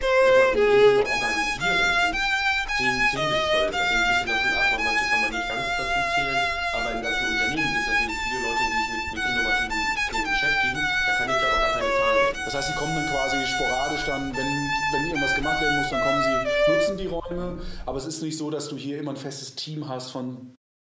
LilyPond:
\new Staff \with { instrumentName = "violin" } { \time 4/4 \tempo 4 = 113 c''4 gis'4 gis''4 f''4 | g''4 gis''4 dis''4 f''4 | g''4 gis''4 f''2~ | f''4~ f''16 fis''4 gis''4 a''8.~ |
a''4~ a''16 fis''4 a''8 gis''16 a''16 g''8.~ | g''16 fis''4 e''4 cis''4 fis''8.~ | fis''2. a''4~ | a''8 g''8 fis''4 e''4 d''4 | }